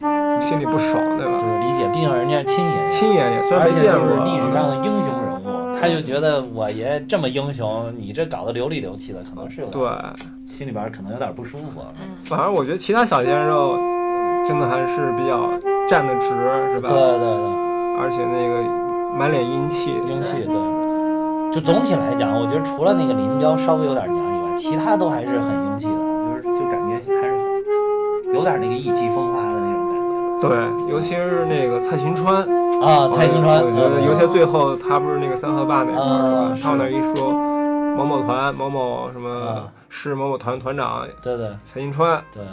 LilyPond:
\new Staff \with { instrumentName = "saxophone" } { \time 4/4 \tempo 4 = 50 d'8 dis'8 f'4 g'4 c'4~ | c'8 b8 c'2.~ | c'2. f'4~ | f'4 g'4 f'2~ |
f'4 dis'4 cis'4 c'4 | f'8 dis'8 cis'8 dis'8 f'8 g'8 gis'8 fis'8 | f'2 fis'4 f'4~ | f'4 fis'8 dis'8 c'8 cis'16 dis'16 d'4 | }